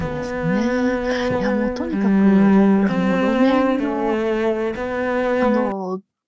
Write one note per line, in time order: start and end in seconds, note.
0.00 1.90 B3
1.92 2.87 G3
2.88 3.79 C4
3.79 4.74 A3
4.76 5.71 B3